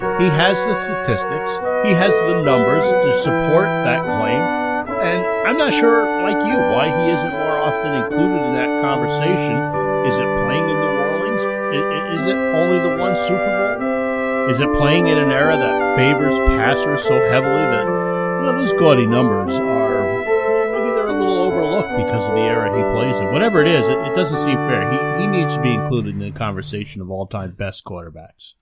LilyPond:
<<
  \new Staff \with { instrumentName = "trumpet" } { \time 4/4 \tempo 4 = 74 cis''2 dis''4 e''8 fis''8 | g''4 fis''4 e''4 fis''4 | g''2 fis''2 | d''2. e''4 |
f''4 e''4 d''4 g''8 f''8 | e''8 d''8 e''8 f''8 d''2 | e''2 fis''2 | e''2 d''2 | }
  \new Staff \with { instrumentName = "horn" } { \time 4/4 ais'8 b'8 cis''8 ais'8 b'2~ | b'2 a'2 | b'4 a'2. | b'2. c''4 |
d''4 c''4 a'4 g'4~ | g'4 c''2 b'8 a'8 | g'4 c''8 b'8 a'4 b'4~ | b'4 a'2. | }
  \new Staff \with { instrumentName = "trombone" } { \time 4/4 fis'2. b4 | e'4 d'4 e'4 d'4~ | d'4 e'4 d'2~ | d'2 g'2~ |
g'2 f'8 e'8 d'4 | c'8 e'8 a'2 g'8 f'8 | e'4 a'8 g'8 fis'8 e'8 d'4~ | d'4 cis'4 fis'2 | }
  \new Staff \with { instrumentName = "tuba" } { \time 4/4 fis2 b8 a8 g8 fis8 | e4 b4 cis'4 d'4 | b4 cis'4 d'4 d4 | g2. c'4 |
b4 c'4 d'8 c'8 b4 | c'8 b8 a8 g8 f4 g4 | c'8 b8 a4 d'8 cis'8 b8 a8 | g4 a4 d2 | }
>>